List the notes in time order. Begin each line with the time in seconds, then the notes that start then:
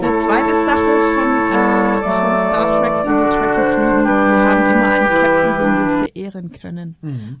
0.00 A3 E4 A4 C#5
1.50 G3
2.01 F#3 A3 D5
2.54 E3
3.04 D3 D4 F#4
3.56 C5
4.03 G3 G4 B4
5.08 E3 E4
5.59 D4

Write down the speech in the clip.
eine zweite Sache von, äh, von Star Trek, die wir Trekkies lieben. Wir haben immer einen Captain, den wir verehren können.